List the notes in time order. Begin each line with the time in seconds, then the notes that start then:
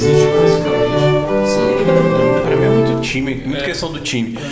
0.00 D3 D4 F#4 A4
0.30 E3 G4
0.62 F#3 A4 D5
0.92 D3 F#4
1.24 G3 G4 B4
1.56 F#3
1.83 E3 C4 C5
2.15 D4
2.45 C3 E4 A4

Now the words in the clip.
sentiu fisicamente. Sim. Pra mim é muito time, muita É. questão do time.